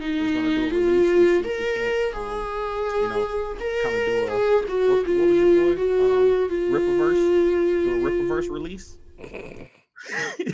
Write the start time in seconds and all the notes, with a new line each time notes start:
0.00 D#4
0.71 F4
1.44 A#4
2.13 G#4
3.59 A#4
4.28 G#4
4.68 F#4
5.05 F4
5.76 F#4
6.49 F4